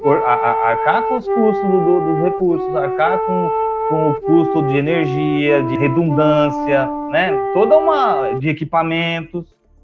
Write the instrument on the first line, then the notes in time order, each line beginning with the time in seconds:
saxophone
0.00 A4
1.22 G4
2.44 F#4
3.02 A4
4.19 G4
4.82 F#4
5.42 E4
6.02 D4
7.22 G4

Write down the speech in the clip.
arcar com os custos do, do, dos recursos, arcar com com o custo de energia, de redundância, né? Toda uma de equipamentos.